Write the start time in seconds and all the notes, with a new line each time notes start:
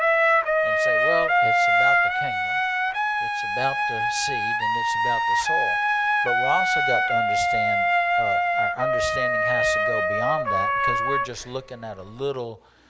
0.00 E5
0.45 D#5
1.28 F5
2.09 F#5
2.93 G#5
4.59 A#5
5.44 G#5
6.26 F#5
7.09 F5
8.78 D#5
10.44 C#5